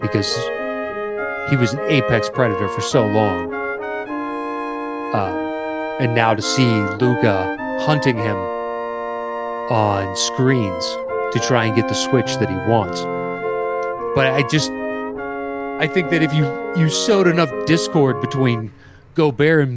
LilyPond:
<<
  \new Staff \with { instrumentName = "trumpet" } { \time 4/4 \tempo 4 = 103 dis''2 f''4 dis''4 | cis''4 dis''4 f''8 fis''8 gis''4~ | gis''4 g''2 f''4 | g''4 a''4 ais''2~ |
ais''2 c'''4 f''8 g''8~ | g''2 f''2 | cis''4 dis''4 f''2~ | f''4 dis''2 cis''4 | }
  \new Staff \with { instrumentName = "horn" } { \time 4/4 c''8 cis''8 dis''4. cis''8 c''4 | ais'4 gis'2 ais'4~ | ais'2. a'4 | ais'4 c''4 d''2~ |
d''2 c''4. d''8 | c''4. ais'8 a'4 c''4 | ais'4 gis'2. | ais'2 gis'2 | }
  \new Staff \with { instrumentName = "trombone" } { \time 4/4 gis'1 | f'4 dis'4 cis'8 dis'8 f'4~ | f'4 dis'2 c'4 | d'4 dis'4 f'2~ |
f'2 e'4 f'4~ | f'4 e'4 c'4 f'4~ | f'4 dis'4 cis'2~ | cis'2 c'4 f'4 | }
  \new Staff \with { instrumentName = "tuba" } { \time 4/4 gis8 ais8 c'8 gis8 cis'4 gis4 | ais4 c'4 cis'4 d'4~ | d'4 dis'2. | d'4 c'4 ais2~ |
ais2. a8 ais8 | c'4 c4 f4 a4 | ais4 c'4 cis'4. c'8 | ais8 gis8 fis4 gis4 cis4 | }
>>